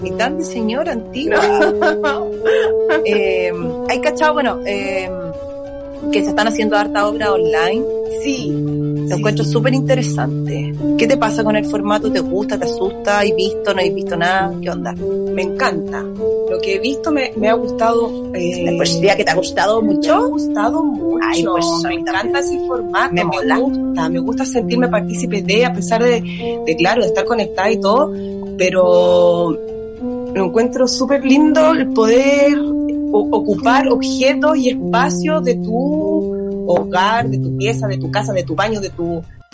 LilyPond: \new Staff \with { instrumentName = "tuba" } { \time 4/4 \tempo 4 = 50 fis4 gis4 a4 b4 | cis'4 d'4 a4 d4~ | d4 d'4 c'8 ais8 a8 g8 | f8 g4 a4 b4 cis'8~ |
cis'8 d'4 e'4 f'4 c'8~ | c'8 f4. ais8 a8 g4 | a4 b4 c'4 d'4 | c'4 f4 g4 c4 | }